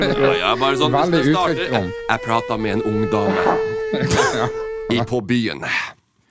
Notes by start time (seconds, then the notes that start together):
0.03 G#4
0.44 F#4
1.09 G#4
1.29 A#4
2.16 B4
2.59 A4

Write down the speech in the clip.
Ja, ja, bare sånn, Veldig utrygt rom. Jeg prata med en ung dame i, på byen.